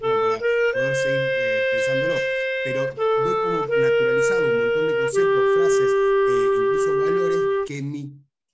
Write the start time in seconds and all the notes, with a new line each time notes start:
0.00 A4
0.40 A#4
0.73 C5
2.97 A4
3.68 A#4
5.13 G4